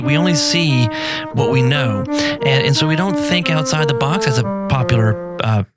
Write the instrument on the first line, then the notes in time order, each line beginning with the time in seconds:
bassoon
0.00 D4
0.67 D#4
1.36 A#3
1.72 C4
2.05 D4
2.38 A#3
2.74 D#4
3.07 D4
3.41 C4
3.76 A#3
4.08 A3
4.41 G3
4.76 F3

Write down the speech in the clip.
we only see what we know, and and so we don't think outside the box. That's a popular uh,